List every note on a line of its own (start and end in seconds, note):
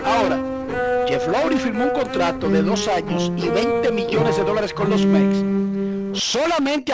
0.00 0.69 C4
0.71 1.38 B3
1.38 1.73 C4
1.73 2.06 B3
2.06 2.41 C4
2.41 2.74 G3
2.74 3.08 G#3
3.08 3.42 F3
3.45 4.14 A#3
4.17 4.82 D#3
4.82 6.19 G3